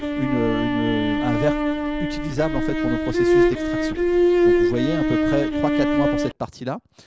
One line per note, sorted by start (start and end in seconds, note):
0.00 2.37 D4
2.38 3.14 D#4
3.14 3.53 F4
3.54 3.93 D#4
3.96 4.74 F4
4.74 5.51 D#4
5.51 6.30 D4